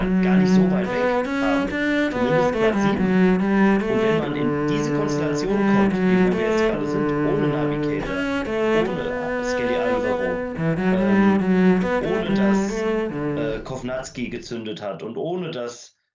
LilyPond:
\new Staff \with { instrumentName = "cello" } { \time 4/4 \tempo 4 = 142 fis2 b4 cis'4 | d'4 b4 a8 g8 fis4 | g4 a4 d2~ | d4 g4 fis4 a4 |
d2. cis'4 | a4 b2.~ | b4 e8 fis8 g4 fis4 | b8 a8 g4 a4 d4 | }